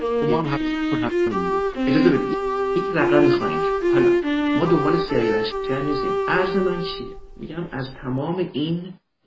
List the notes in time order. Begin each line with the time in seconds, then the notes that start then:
0.00 A#3
0.45 D#4
1.10 F4
1.31 G4
1.74 C4
2.12 G4
2.99 F4
3.40 G4
3.81 F4
4.22 D4
4.64 G4
5.09 A4
5.50 G4